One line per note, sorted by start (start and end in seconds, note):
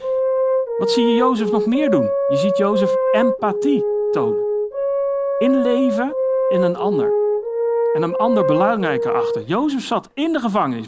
0.00 0.66 C5
0.66 1.34 A#4
1.35 1.69 G#4
1.71 2.70 C#5
2.70 3.38 C5
3.39 4.71 G#4
4.71 6.06 C#5
6.08 6.75 C5
6.76 7.42 G#4
7.42 8.09 A#4
8.09 8.76 C5
8.78 9.46 A#4